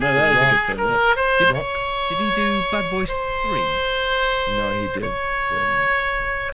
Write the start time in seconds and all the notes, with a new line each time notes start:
0.00 G#4
0.77 A#4
1.15 C5
1.53 C#5
3.08 C5
5.01 C#5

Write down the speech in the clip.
No, The that is a good film, yeah. The Did- Rock. Did he do Bad Boys three? No, he did. not